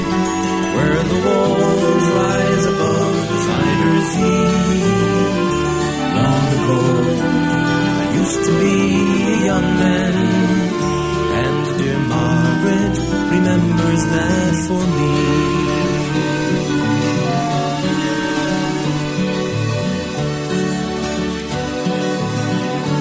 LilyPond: \new Staff \with { instrumentName = "clarinet" } { \time 4/4 \tempo 4 = 101 e'2 a'8 g'8 f'4 | g'4. f'8 e'4 a'4 | g'4 f'4 c'4 f'4 | d'2 g'4 f'8 dis'8 |
d'4 dis'4 f'2 | dis'2 d'4 dis'4~ | dis'4 f'2 dis'4 | d'4 ais4 dis'2 | }